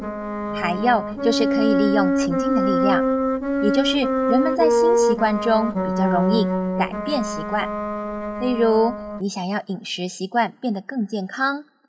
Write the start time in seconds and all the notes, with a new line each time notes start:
0.00 G#3
1.15 C#4
2.29 C4
3.40 C#4
4.00 C4
4.57 A#3
5.16 G#3
5.73 F#3
6.90 G#3